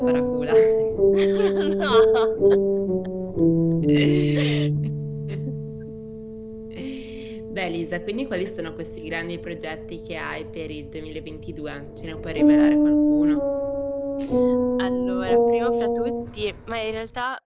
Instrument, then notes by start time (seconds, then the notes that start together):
tuba
0.00 B3
0.48 A3
0.97 G3
1.89 A3
2.39 G3
2.86 F#3
3.36 E3
3.80 D3
4.74 A3
12.38 D4
13.33 C#4
14.30 B3
15.26 A#3